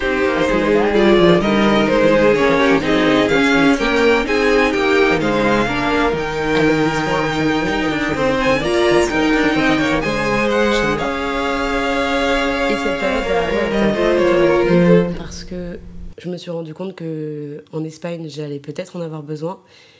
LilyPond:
<<
  \new Staff \with { instrumentName = "violin" } { \time 4/4 \tempo 4 = 127 c''2 d''4 dis''4 | c''4 cis''4 dis''4 f''4 | g''4 gis''4 g''4 f''4~ | f''4 g''2.~ |
g''4.~ g''16 gis''8 ais''4 g''8.~ | g''4~ g''16 gis''4 fis''4 f''8.~ | f''1~ | f''4 dis''4 cis''4 c''4 | }
  \new Staff \with { instrumentName = "violin" } { \time 4/4 g'4 gis'2 ais'4~ | ais'8 gis'4 g'8 gis'2 | ais'4 gis'4 g'4 c''4 | ais'1~ |
ais'4~ ais'16 c''4 d''4 ais'8.~ | ais'16 dis''8 cis''8 c''2 cis''8.~ | cis''1~ | cis''4. c''4 ais'4 a'8 | }
  \new Staff \with { instrumentName = "viola" } { \time 4/4 dis'2 f'4 dis'4~ | dis'4 cis'4 dis'4 cis'4 | ais4 dis'2. | d'4 dis'2.~ |
dis'2~ dis'16 f'4 dis'8.~ | dis'4~ dis'16 gis'2~ gis'8.~ | gis'1 | ais'4. f'2~ f'8 | }
  \new Staff \with { instrumentName = "cello" } { \time 4/4 c'8 ais8 gis4 g8 f8 g4 | gis4 ais4 c'4 cis'4~ | cis'4 c'4 ais4 gis4 | ais4 dis2.~ |
dis16 dis'8 d'8 c'4 ais4 dis'8 d'16~ | d'16 c'8 ais8 gis2 cis'8.~ | cis'2.~ cis'8 c'8 | ais8 gis8 g8 a8 ais4 f4 | }
>>